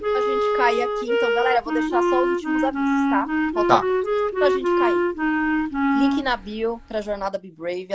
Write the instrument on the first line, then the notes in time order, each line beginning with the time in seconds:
clarinet
0.00 G#4
1.05 A#4
1.65 D#4
1.89 F4
2.41 D#4
2.71 C#4
3.24 D#4
3.52 F4
3.78 F#4
4.03 G#4
4.32 F#4
4.60 F4
5.14 D#4
5.69 C#4